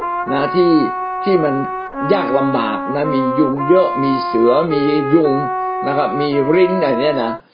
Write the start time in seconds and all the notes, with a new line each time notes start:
0.00 F4
0.26 F#4
1.92 C#4
3.01 C4
3.57 F4
4.69 G#4
5.23 F#4
6.31 E4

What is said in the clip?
นะที่ที่มันยากลำบากนะ มียุงเยอะมีเสือมียุงนะครับ มีริ้นอะไรเนี้ยนะ